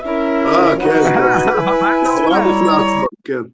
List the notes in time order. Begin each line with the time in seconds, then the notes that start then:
0.00 C#4 E4 A#4 E5
0.78 D#4 F#4 B4 F#5
1.52 E4 G#5
2.30 G3 C#5 A#5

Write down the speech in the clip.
אה. כן, כן, אומר? בפני עצמה, כן.